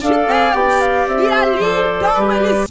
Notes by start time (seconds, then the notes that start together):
0.00 D4 A4 D5 F5
0.26 C4
0.52 B3 G4 G5
0.80 F5
1.06 C4 E5
1.33 C5
1.59 F3 A4 D5
2.13 G3 G4 B4